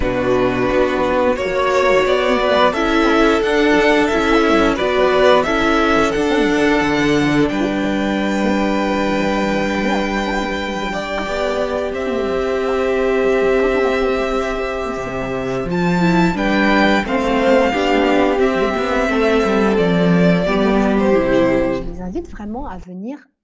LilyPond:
<<
  \new Staff \with { instrumentName = "violin" } { \time 4/4 \tempo 4 = 88 b'2 cis''4 d''4 | e''4 fis''4 e''4 d''4 | e''4 fis''2 g''4~ | g''1~ |
g''4. e''2~ e''8~ | e''2. a''4 | g''4 f''2 e''4~ | e''4 d''4.~ d''16 c''4~ c''16 | }
  \new Staff \with { instrumentName = "violin" } { \time 4/4 fis'2 cis''4. b'8 | a'2. b'4 | a'2. b'4~ | b'1 |
d''4. c''2~ c''8~ | c''1 | b'4 c''4 g'2 | a'2 g'2 | }
  \new Staff \with { instrumentName = "viola" } { \time 4/4 d'2 fis'2 | e'4 d'4 e'4 fis'4 | e'4 d'2.~ | d'1~ |
d'8 g'2.~ g'8~ | g'2. f'8 e'8 | d'4 c'4 d'4 c'4~ | c'2 b4 e'4 | }
  \new Staff \with { instrumentName = "cello" } { \time 4/4 b,4 b4 ais4 b4 | cis'4 d'4 cis'4 b4 | cis'4 d'4 d4 g4~ | g1~ |
g8 b4 c'2~ c'8~ | c'2 c4 f4 | g4 a4 b4 c'8 b8 | a8 g8 f4 g4 c4 | }
>>